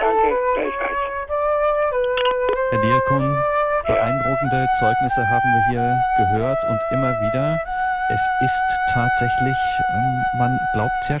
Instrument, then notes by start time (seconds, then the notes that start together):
flute
0.00 A4
0.29 B4
0.63 C#5
1.28 D5
1.91 B4
2.55 C5
3.18 D5
3.83 E5
4.44 F#5
5.08 G5
5.74 F#5
6.39 E5
7.65 F#5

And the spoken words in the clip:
Danke, gleichfalls. Herr Diakon, beeindruckende Zeugnisse haben wir hier gehört und immer wieder es ist tatsächlich, ähm, man glaubt ja